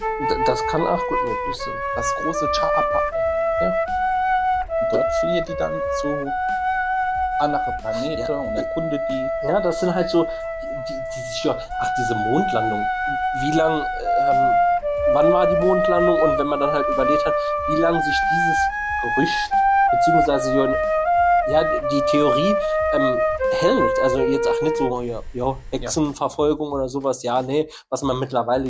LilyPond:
\new Staff \with { instrumentName = "flute" } { \time 4/4 \tempo 4 = 77 a'4 b'4 cis''4 d''4 | e''4 fis''4 e''4 cis''4 | fis''2 e''2~ | e''2. fis''4~ |
fis''2 f''4 d''4 | dis''4 d''2 g''4 | gis''4 g''8 f''8 dis''4 f''8 dis''8 | d''4 dis''4 c''4 ais'4 | }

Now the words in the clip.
D- Das kann auch gut möglich sein. Das große Cha-Apa-Ei. Ja. Und dort fliehen die dann zu andere Planeten Ja. und erkunde die. Ja, das sind halt so, die, die, die sich ja, ach, diese Mondlandung. Wie lang, ähm, wann war die Mondlandung? Und wenn man dann halt überlegt hat, wie lang sich dieses Gerücht, beziehungsweise ja, ja, die Theorie ähm, hält. Also jetzt ach nicht so, ja, ja Hexenverfolgung oder sowas, ja, nee, was man mittlerweile